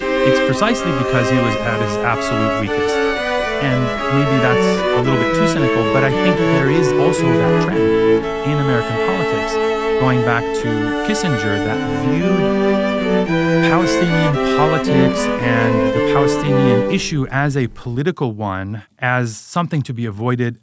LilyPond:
<<
  \new Staff \with { instrumentName = "violin" } { \time 4/4 \tempo 4 = 113 c''4 dis''2. | e''4 fis''2 e''4~ | e''8 d''4 e''4 cis''4 d''8 | cis''8 b'2 a'4 e''8~ |
e''1 | fis''2. d''4~ | d''4 g''4 fis''4 e''4 | d''4 c''2 b'4 | }
  \new Staff \with { instrumentName = "violin" } { \time 4/4 g'4 c''2. | cis''4 d''2~ d''8 cis''8~ | cis''4 b'16 a'16 b'4 a'4.~ | a'4. gis'4 e'4 a'8~ |
a'1~ | a'2. g'4~ | g'8 a'8 b'4 c''8 d''8 g'4 | a'8 b'4. a'4 g'4 | }
  \new Staff \with { instrumentName = "viola" } { \time 4/4 dis'4 g'2 gis'4~ | gis'4 a'4 b'4. gis'8 | a'4 fis'8 e'2 d'8 | e'8 fis'4 e'8 d'8 cis'4.~ |
cis'1 | d'2 c'4 b4~ | b4 e'4. d'8 c'4~ | c'8 b8 c'4 d'2 | }
  \new Staff \with { instrumentName = "cello" } { \time 4/4 c'4. cis'8 c'4 gis4 | cis'4 d'8 cis'8 b8 a8 gis8 cis'8 | a8 fis8 b8 gis8 e8 a8 gis8 fis8 | e8 d4 e4 a,4 a8~ |
a1 | d'2 d4 g4~ | g8 fis8 e4 a8 b8 c'4 | fis8 gis8 a4 d4 g4 | }
>>